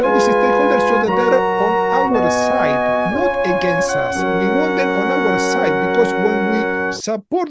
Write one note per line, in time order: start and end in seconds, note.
0.00 1.06 G#3
0.00 1.05 F4
0.00 1.03 B4
0.00 1.06 G#5
1.05 2.08 F#3
1.05 3.12 F#4
1.05 2.08 A#4
1.05 2.10 A#5
2.08 3.11 B3
2.08 3.11 D#5
2.08 3.87 G#5
3.11 4.16 C#4
3.11 4.14 F4
3.11 4.15 C#5
3.87 6.98 F#5
4.14 7.00 F#3
4.14 6.99 C#4
4.14 7.00 A#4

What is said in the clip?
all these stakeholders so that they're on our side, not against us. We want them on our side because when we support